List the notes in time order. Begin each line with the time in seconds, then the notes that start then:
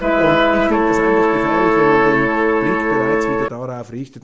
0.00 G#3 E4 B4 E5
0.69 A3 A4 C#5